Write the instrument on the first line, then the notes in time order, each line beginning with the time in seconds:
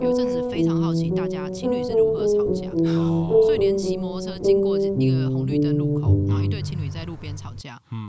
tuba
0.00 B3
0.54 E3
1.09 F#3
1.62 B3
1.89 A3
2.18 G#3
2.47 F#3
2.72 E3
3.29 A3
3.57 G3
3.82 F#3
4.43 G3
4.95 C3
5.49 D3
6.05 G2